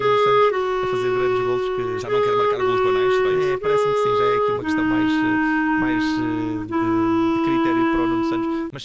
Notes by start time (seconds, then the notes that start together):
0.00 G#4
0.51 F#4
2.06 G#4
2.56 F#4
3.60 G#4
4.61 D#4
6.69 E4